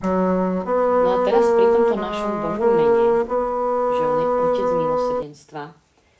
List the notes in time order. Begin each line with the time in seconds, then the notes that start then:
0.01 F#3
0.64 B3
1.30 A#3
1.94 G#3
2.59 A#3
3.28 B3